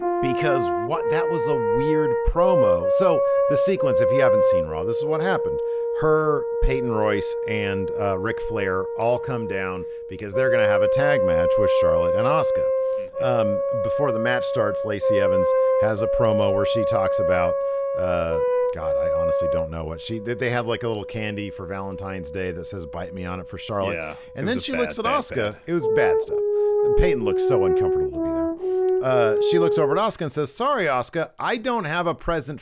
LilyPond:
\new Staff \with { instrumentName = "horn" } { \time 4/4 \tempo 4 = 64 f'4 ais'4. c''8 cis''4 | c''4 ais'2.~ | ais'2. c''4~ | c''2 cis''2 |
c''4 cis''2~ cis''8 b'8 | cis''4 b'2.~ | b'2.~ b'8 a'8 | gis'4 fis'4 e'8 fis'8 gis'4 | }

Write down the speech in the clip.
Because what that was a weird promo. So the sequence, if you haven't seen Raw, this is what happened. Her, Peyton Royce, and uh, Ric Flair all come down because they're going to have a tag match with Charlotte and Asuka. Um, before the match starts, Lacey Evans has a promo where she talks about. Uh, God, I honestly don't know what she. They they have like a little candy for Valentine's Day that says "Bite me on it" for Charlotte. Yeah, and then she bad, looks at bad, bad. It was bad stuff. Peyton looks so uncomfortable to be there. Uh, she looks over at Asuka and says, "Sorry, Asuka, I don't have a present